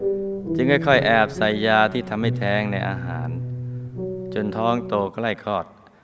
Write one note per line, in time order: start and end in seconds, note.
0.00 0.44 G3
0.46 0.90 E3
0.91 1.35 C#3
1.35 2.21 F#3
2.21 3.96 B2
3.96 5.06 F#3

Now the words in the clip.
จึงค่อยๆแอบใส่ยาที่ทำให้แท้งในอาหารจนท้องโตใกล้คลอด